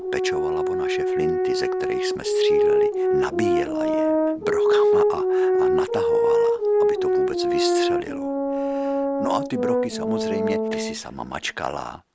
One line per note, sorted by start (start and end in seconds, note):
0.00 2.20 F#4
2.22 2.91 G#4
2.91 3.28 F#4
3.31 3.65 F4
3.65 4.38 D#4
4.41 5.14 G#4
5.14 5.87 F#4
5.88 6.59 A#4
6.59 6.95 G#4
6.95 7.30 F#4
7.30 8.03 F4
8.06 9.52 C#4
9.52 9.88 B3
9.88 10.98 A3